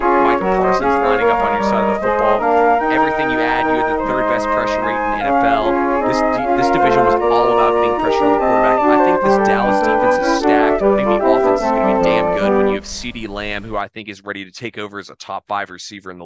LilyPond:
<<
  \new Staff \with { instrumentName = "flute" } { \time 4/4 \tempo 4 = 150 cis''4. dis''8 f''2 | dis''2 f''4 g''4~ | g''2 dis''2 | gis''4 f''4 cis''4 dis''4 |
f''2 ais''2~ | ais''4 a''2 g''4~ | g''2 fis''8 e''8 d''4 | e''2 d''2 | }
  \new Staff \with { instrumentName = "flute" } { \time 4/4 gis'4 ais'8 c''8 cis''2~ | cis''4 c''4 ais'2~ | ais'2 c''2~ | c''4 gis'2.~ |
gis'8 ais'8 c''4 d''2 | ais'4 dis''4 d''8 c''4 a'8 | b'2 a'4 b'8 a'8 | g'4 a'2 g'4 | }
  \new Staff \with { instrumentName = "saxophone" } { \time 4/4 f'4 fis'4 gis'4 ais'4~ | ais'4 gis'4 d'4 dis'4~ | dis'1~ | dis'4 cis'4 f'4 dis'4 |
f'1 | g'2 fis'4 g'4 | d'4. e'8 fis'4 g'8 f'8 | e'8 d'8 c'2 b4 | }
  \new Staff \with { instrumentName = "bassoon" } { \time 4/4 cis'4 fis4 cis'8 c'8 ais8 gis8 | g4 gis4 ais4 dis'4~ | dis'4 dis4 gis2~ | gis4 cis4 cis'4 c'4 |
cis'4 a4 ais2 | dis'8 d'8 c'4 d'4 g4~ | g8 a8 b8 cis'8 d'4 g4 | c'8 b8 a8 g8 f4 g4 | }
>>